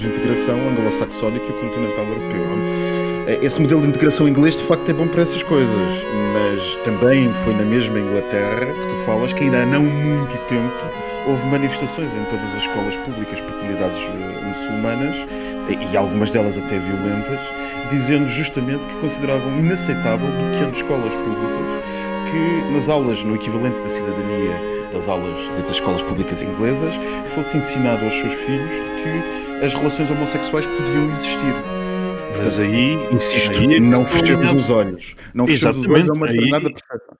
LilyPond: <<
  \new Staff \with { instrumentName = "violin" } { \time 4/4 \tempo 4 = 55 gis'8 ais'8 c''4 cis''4 dis''4 | cis''2. dis''4 | cis''4 dis''4 f''4 fis''4 | dis''4 f''4 dis''4 f''4~ |
f''4 dis''4 f''8 dis''8 cis''4~ | cis''4 c''2 cis''4 | dis''4 f''4 gis''4 f''4 | fis''8 f''8 dis''2 f''4 | }
  \new Staff \with { instrumentName = "violin" } { \time 4/4 dis'4 gis'2.~ | gis'4 ais'8 b'8 cis''4. b'8~ | b'8 ais'8 b'2 ais'4 | gis'1~ |
gis'2~ gis'8 g'8 f'4 | ais'4 gis'2~ gis'8 g'8 | gis'1 | cis''2 c''4 cis''4 | }
  \new Staff \with { instrumentName = "viola" } { \time 4/4 c'8 cis'8 dis'4 f'4 fis'4 | f'4 fis'2.~ | fis'2 gis'4 cis'4 | dis'4 cis'4 c'4 cis'4~ |
cis'4 c'2 cis'4 | dis'2. cis'4 | c'4 cis'4 dis'4 cis'8 dis'8 | f'8 cis'8 ais'4 gis'2 | }
  \new Staff \with { instrumentName = "cello" } { \time 4/4 gis2 f4 c4 | cis4 fis8 gis8 ais8 fis8 b4 | fis4 b8 ais8 gis4 ais4 | c'4 cis'4 gis4 cis'4~ |
cis'4 gis4 f4 ais8 gis8 | g4 gis2 ais4 | gis4 cis'4 c'4 cis'8 c'8 | ais8 gis8 fis8 dis8 gis4 cis4 | }
>>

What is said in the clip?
de integração anglo-saxónico e o continental europeu. Eh, Esse modelo de integração inglês de facto é bom para essas coisas, mas também foi na mesma Inglaterra que tu falas que ainda há não muito tempo houve manifestações em todas as escolas públicas por comunidades eh, muçulmanas, e algumas delas até violentas, dizendo justamente que consideravam inaceitável, bloqueando escolas públicas, que nas aulas, no equivalente da cidadania das aulas das escolas públicas inglesas, fosse ensinado aos seus filhos de que as relações homossexuais podiam existir. Mas aí, Insisto, aí, é não fechemos alinhado- os olhos. Não fechemos os olhos a uma Exatamente,